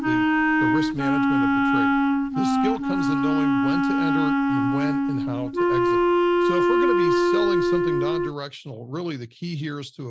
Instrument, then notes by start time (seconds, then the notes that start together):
clarinet
0.00 D#4
0.96 C#4
2.30 C4
2.78 C#4
5.53 F4